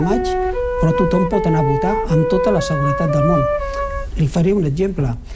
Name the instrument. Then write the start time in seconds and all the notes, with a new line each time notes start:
flute
0.00 F#4
0.53 B4
1.30 A4
2.08 B4
2.57 C#5
3.07 D5
3.58 C#5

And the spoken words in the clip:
maig, però tothom pot anar a votar amb tota la seguretat del món. Li faré un exemple.